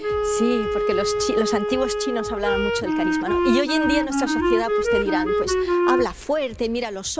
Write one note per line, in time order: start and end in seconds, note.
0.00 2.43 G#4
2.43 2.82 A#4
2.82 3.23 D#4
3.25 3.64 F4
3.64 4.05 D#4
4.07 4.25 C#4
4.25 4.41 D#4
4.41 4.61 F4
4.65 4.84 G#4
4.84 5.04 A#4
5.05 5.24 D#4
5.24 5.45 G#4
5.45 5.64 F#4
5.64 6.05 F4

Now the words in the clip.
Sí, porque los, chi- los antiguos chinos hablaban mucho del carisma, ¿no? Y hoy en día en nuestra sociedad pues te dirán, pues habla fuerte, mira los